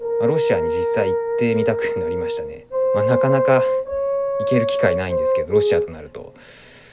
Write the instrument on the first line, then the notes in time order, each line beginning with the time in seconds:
horn
0.00 A#4
2.70 C5
3.85 C#5
5.08 C5
5.49 G#4